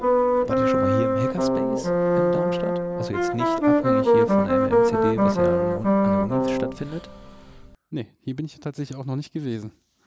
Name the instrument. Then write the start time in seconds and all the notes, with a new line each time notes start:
bassoon
0.00 B3
0.49 C4
1.35 C3
1.83 F3
3.11 F4
3.38 E4
3.60 D4
3.82 C4
4.04 A#3
4.27 G3
4.47 C4
4.70 A#3
4.91 A3
5.16 G3
5.34 F3
5.83 G3
6.27 C3